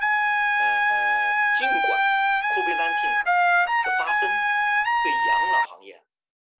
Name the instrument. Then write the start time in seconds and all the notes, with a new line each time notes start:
trumpet
0.00 G#5
1.61 G5
2.42 G#5
3.25 F5
3.66 A#5
3.84 F#5
4.06 G#5
4.84 A#5